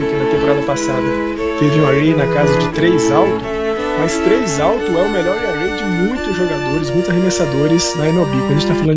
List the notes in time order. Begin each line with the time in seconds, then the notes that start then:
0.00 A3 C#4 E4 A4
0.67 G#3 E4 B4
1.36 A3 A4 C#5
2.04 E3 G#4 B4
2.41 D4
2.72 A2 C#4 E4 A4
3.40 A3 A4 E5
3.76 B3 D4
4.08 C#4 E4
4.43 A3 C#4
4.76 D4 F#5
6.14 F4 D5 A5
6.83 A#3 A#5
8.19 G3 G4
8.53 F4